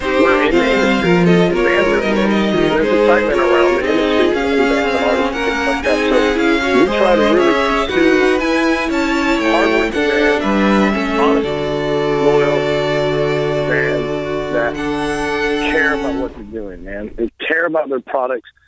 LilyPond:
<<
  \new Staff \with { instrumentName = "violin" } { \time 4/4 \tempo 4 = 118 c''4 f''4. dis''8 cis''4 | dis''16 cis''16 dis''4 c''4 cis''4 dis''8~ | dis''8 f''2 fis''4 gis''8 | fis''8 f''4 dis''4 e''4 fis''8~ |
fis''8 gis''4 a''4 g''4 fis''8~ | fis''8 e''2 d''4.~ | d''1~ | d''4 fis''2. | }
  \new Staff \with { instrumentName = "violin" } { \time 4/4 g'4 c''4 ais'8 a'8 ais'4~ | ais'4 g'16 ais'16 gis'4 ais'4 gis'8~ | gis'2~ gis'8 ais'4 gis'8~ | gis'4 cis''8 c''4 cis''4 b'8~ |
b'4. cis''2 a'8~ | a'8 b'4 a'2~ a'8~ | a'1 | fis'4 a'2. | }
  \new Staff \with { instrumentName = "viola" } { \time 4/4 dis'8 d'8 c'4 f'2 | dis'2~ dis'8 f'4 dis'8~ | dis'8 cis'2. dis'8~ | dis'8 e'8 fis'8 gis'2 fis'8~ |
fis'8 e'2. d'8~ | d'4. cis'4 fis'4.~ | fis'1~ | fis'4 d'2 cis'4 | }
  \new Staff \with { instrumentName = "cello" } { \time 4/4 c'8 ais8 a8 g8 f4 ais8 gis8 | g4 dis8 gis4 ais4 c'8~ | c'8 cis'4 c'4 ais4 c'8~ | c'8 cis'4 gis4 cis'4 dis'8~ |
dis'8 e'4 cis'4 a4 d'8~ | d'8 g4 a4 d4.~ | d1~ | d1 | }
>>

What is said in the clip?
we're in the industry, and, and bands are in the industry, and there's excitement around the industry and, and bands and artists and things like that. So we try to really pursue hardworking bands, honest, loyal, bands that care about what they're doing, man. They care about their products.